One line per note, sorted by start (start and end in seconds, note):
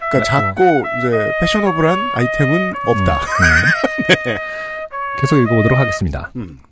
0.00 0.55 E5
0.56 0.83 F#5
0.83 1.10 E5
1.11 1.65 D#5
1.65 2.18 C#5
2.18 2.72 D#5
2.73 3.26 C#5
3.26 4.90 D#5
4.90 5.45 C#5
5.45 5.99 D#5